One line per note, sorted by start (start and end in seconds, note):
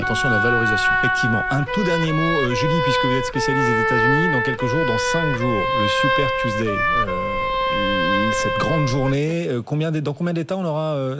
0.01 1.66 F#4
1.66 2.07 B4
2.07 2.48 C#5
2.48 3.32 B4
3.34 4.58 A4
4.58 5.39 B4
5.39 6.64 C5
6.65 7.06 D5
7.06 9.14 C5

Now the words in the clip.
Attention à la valorisation. Effectivement. Un tout dernier mot, euh, Julie, puisque vous êtes spécialiste des États-Unis, dans quelques jours, dans cinq jours, le Super Tuesday, euh, cette grande journée, euh, combien dans combien d'États on aura